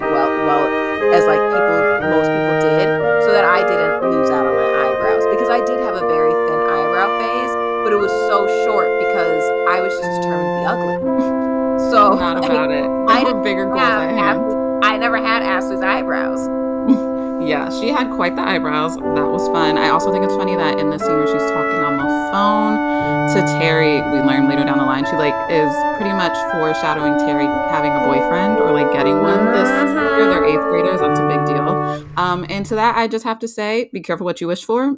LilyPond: <<
  \new Staff \with { instrumentName = "trumpet" } { \time 4/4 \tempo 4 = 60 dis''4. f''8 g''4 f''4 | dis''2 d''2 | f''2 a''4 g''4~ | g''1~ |
g''1~ | g''4 e''4 fis''2~ | fis''4 a''4. g''8 fis''4~ | fis''4 e''4. d''4. | }
  \new Staff \with { instrumentName = "horn" } { \time 4/4 ais'4 c''8 d''8 dis''4 d''4 | c''2 ais'2 | c''1~ | c''1~ |
c''2. g'4 | b'4 a'2.~ | a'1 | b'2 a'2 | }
  \new Staff \with { instrumentName = "trombone" } { \time 4/4 g'4 gis'4 ais'4. gis'8 | g'4 f'2.~ | f'2. e'4~ | e'1~ |
e'2. d'4~ | d'4 cis'4 d'2~ | d'4 e'8 d'8 e'4 d'4~ | d'2 cis'4 fis'4 | }
  \new Staff \with { instrumentName = "tuba" } { \time 4/4 dis'4 gis4 dis4 ais4 | c'8 ais8 a4 ais2 | a2 f4 c'4~ | c'1~ |
c'2. b4 | g4 a4 d'4 d4 | d'4 cis'2 d'8 cis'8 | b8 a8 g4 a4 d4 | }
>>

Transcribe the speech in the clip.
well well as like people mm. most people did so that I didn't lose out on my eyebrows because I did have a very thin eyebrow phase, but it was so short because I was just determined to be ugly. So not about it. There I were bigger goals at hand. I never had Ashley's eyebrows. Yeah, she had quite the eyebrows. That was fun. I also think it's funny that in the scene where she's talking on the phone to Terri, we learn later down the line, she like is pretty much foreshadowing Terri having a boyfriend or like getting one uh-huh. this year. They're mm-hmm. eighth graders. That's a big deal. Um, and to that, I just have to say, be careful what you wish for.